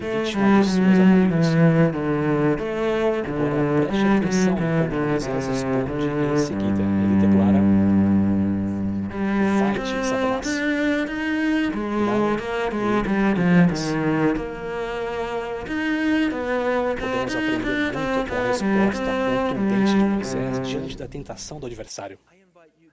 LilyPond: \new Staff \with { instrumentName = "cello" } { \time 4/4 \tempo 4 = 92 a8 g8 fis4 e4 d4 | a4 d4 g8 fis8 e8 d8 | c4 d4 g,2~ | g,2 g4 c'4 |
d'4 dis'4 gis4 ais8 gis8 | g8 f8 dis4 ais2 | dis'4 b4 c'8 dis'8 d'8 c'8 | b8 g8 c'4 g4 c4 | }